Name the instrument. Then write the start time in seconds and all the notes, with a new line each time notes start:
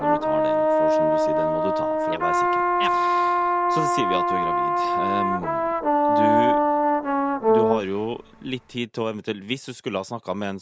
trombone
0.00 D4
0.20 D#4
2.19 F4
5.43 E4
5.83 D4
7.03 C#4
7.40 A3